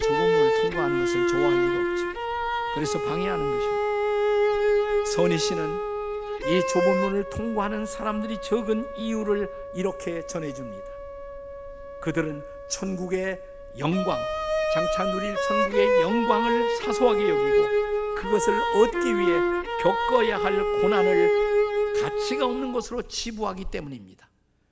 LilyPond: \new Staff \with { instrumentName = "violin" } { \time 4/4 \tempo 4 = 84 a'4 f'2 ais'4 | gis'1~ | gis'4 c''4 cis''2~ | cis''1~ |
cis''2.~ cis''8 dis''8~ | dis''4. cis''8 b'8 ais'4 gis'8~ | gis'4. ais'4 f'4 ais'8~ | ais'8 gis'2.~ gis'8 | }